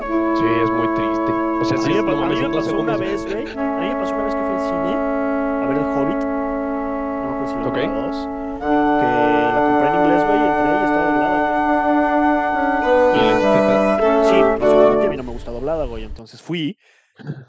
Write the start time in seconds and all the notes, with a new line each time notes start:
0.00 A3 E4 A4 C#5
3.50 C#4 E5
8.59 D3 D4 F#5
11.64 D4
12.52 C#4
12.82 B3 B4
13.12 A3
13.40 G3 E5
13.99 A3 C#4 A4
14.27 G4
14.57 D3 A3 F#4 D5